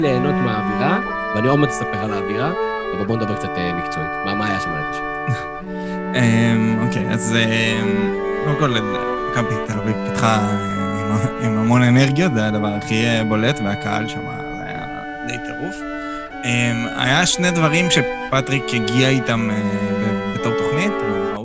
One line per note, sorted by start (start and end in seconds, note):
0.00 0.51 F#3
0.00 1.03 F#4
0.00 7.63 A4
0.00 2.06 D5
0.51 1.02 G3
1.03 3.06 A3
1.03 1.56 E4
1.56 2.07 F#4
2.06 2.55 G4
2.06 3.07 C#5
2.55 2.80 A4
2.83 3.08 G4
3.07 5.60 D3
3.07 5.63 F#4
3.07 5.62 D5
5.60 7.63 F#3
5.60 10.71 D4
5.67 7.67 A4
7.63 8.14 G3
7.63 8.65 G4
7.63 8.16 B4
8.14 8.65 A3
8.14 8.67 C#5
8.65 9.17 B3
8.65 9.67 F#4
8.65 9.67 D5
9.17 9.68 A3
9.67 10.69 G3
9.67 10.69 B4
9.67 11.70 E5
10.69 11.71 A3
10.69 11.72 C#4
10.69 17.30 A4
11.71 14.76 D3
11.71 20.36 D4
11.71 15.79 F#5
14.77 16.30 D4
15.79 16.30 E5
16.30 17.30 C#4
16.30 17.31 F#5
17.30 18.30 B3
17.30 18.31 B4
17.30 18.32 G5
18.30 19.32 A3
18.30 19.35 F#4
18.30 19.33 F#5
19.33 20.34 G3
19.33 20.35 B4
19.33 21.37 E5
20.35 21.37 A3
20.35 21.37 C#4
20.35 20.85 A4
20.85 21.36 G4